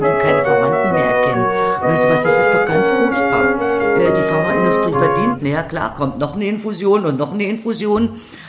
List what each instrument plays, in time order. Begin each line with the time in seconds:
0.00 tuba C#4, trombone G#4, horn C#5, trumpet E5
0.25 tuba B3
0.44 tuba A#3, trombone F#4, trumpet F#5
0.71 trumpet E5
0.89 tuba B3, trumpet D#5
1.00 horn B4
1.33 tuba F#3, horn A#4, trumpet C#5
1.81 tuba B3, horn B4, trumpet D#5
2.23 tuba A#3, trombone G#4, trumpet F5
2.44 tuba G#3
2.66 tuba A#3, trombone C#4, horn A#4, trumpet F#5
2.90 tuba C4
3.10 tuba C#4, horn G#4, trumpet F5
3.37 tuba C4
3.57 tuba A#3, horn A#4, trumpet F#5
3.79 tuba G#3, trumpet F5
4.04 tuba F#3, trumpet D#5
4.46 tuba G#3, trombone C4, horn G#4
4.92 tuba C#3, trombone F4, trumpet C#5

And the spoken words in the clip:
keine Verwandten mehr erkennt oder sowas. Das ist doch ganz furchtbar. Äh, die Pharmaindustrie verdient, naja klar, kommt noch eine Infusion und noch eine Infusion.